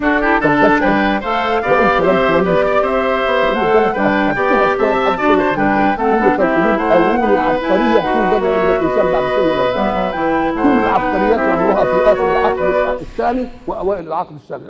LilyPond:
<<
  \new Staff \with { instrumentName = "flute" } { \time 4/4 \tempo 4 = 148 a'4 a''4 g''4 f''4~ | f''4 e''4 d''4 e''4~ | e''8. fis''4 g''2 a''16~ | a''4.~ a''16 g''4 fis''4 e''16~ |
e''8. fis''2 gis''4 fis''16~ | fis''8. e''4 dis''2~ dis''16 | e''4 g''4 fis''2 | e''4 dis''4 fis''4 d''4 | }
  \new Staff \with { instrumentName = "oboe" } { \time 4/4 fis'8 g'8 a'4 b'4 c''4 | d''4 c''4 b'8 d''8 c''4~ | c''4.~ c''16 b'4 d''4 e''16~ | e''8. d''8 c''8 b'4 a'4 g'16~ |
g'8. c''4 b'2~ b'16~ | b'8. cis''4 b'2~ b'16~ | b'2 c''4 b'4 | g'8 a'8 b'4 cis''4 b'4 | }
  \new Staff \with { instrumentName = "clarinet" } { \time 4/4 d'8 e'8 d'2 a'4 | g'1~ | g'8. a'4 d'4 g'4~ g'16~ | g'8. fis'4 d'4 c'8 d'8 e'16~ |
e'4.~ e'16 dis'4 e'4 fis'16~ | fis'1 | b4 e'2 dis'4 | e'4 fis'2. | }
  \new Staff \with { instrumentName = "bassoon" } { \time 4/4 d'4 d4 g4 a4 | b4 c'4 b4 c'4 | b8. a4 g4 b4 c'16~ | c'8. d'4 g4 a8 b8 c'16~ |
c'16 b8 a4 b4 e'4 dis'16~ | dis'8. ais4 b2~ b16 | g8 fis8 e4 a4 b4 | c'4 b4 ais4 b4 | }
>>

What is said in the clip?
طب بشعر؟ بقول كلام كويس؟ يقول له ده انت أخرتها شوية لحد سنك ال 40 يقول له طب قولوا لي أوروني عبقرية توجد عند الإنسان بعد سن ال 40 كل العبقريات عمرها في آخر العقد الثاني وأوائل العقد الثاني.